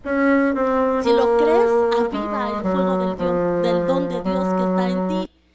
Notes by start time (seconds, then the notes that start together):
0.04 C#4
0.55 C4
1.03 A#3
2.12 G#3
2.63 F#3
3.18 F3
4.23 F#3